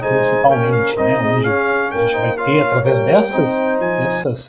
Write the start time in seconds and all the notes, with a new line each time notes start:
0.00 G#3 D#4 C5 G#5
0.45 A#3 C#4 A#4 G5
0.72 F5
0.97 C4 D#4 D#5
1.21 G#4
1.43 C#4 F5
1.90 A#3 A#4 G5
2.12 D#4 C5
2.37 F4 C#5 F5
2.83 G3 A#3 G5
3.30 C4 D#4 C5
3.79 F3 G#5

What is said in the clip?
principalmente, né, onde a gente vai ter através dessas, dessas